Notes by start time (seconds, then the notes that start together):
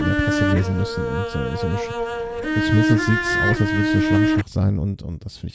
0.00 D4
0.59 A#3
2.43 D#4
2.97 F4
3.54 D#4